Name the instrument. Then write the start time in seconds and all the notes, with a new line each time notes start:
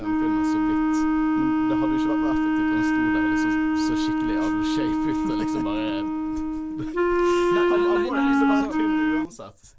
clarinet
0.00 D#4
6.93 F4
8.09 C#4
8.67 D#4